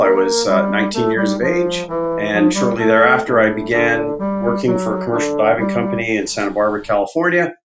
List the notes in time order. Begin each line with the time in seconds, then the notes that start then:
0.00 A#3
0.47 G3
0.93 A3
1.15 G3
1.41 F3
1.87 E3
2.33 F3
2.53 G3
2.77 A3
3.27 A2
3.72 D3
4.18 G3
4.66 F#3
5.10 D3
5.58 G3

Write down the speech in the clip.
I was uh, 19 years of age, and shortly thereafter, I began working for a commercial diving company in Santa Barbara, California.